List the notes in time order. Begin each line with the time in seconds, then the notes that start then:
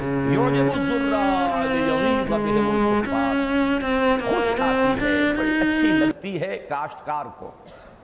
0.00 C#3
0.73 C#4
1.49 C4
2.27 G#3
3.05 C#4
3.81 C4
4.20 A#3
4.57 C4
4.99 D4
5.35 D#4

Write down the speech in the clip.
یوجب الزرع لیغیظ بہم الکفار۔ خوش آتی ہے، بڑی اچھی لگتی ہے کاشتکار کو۔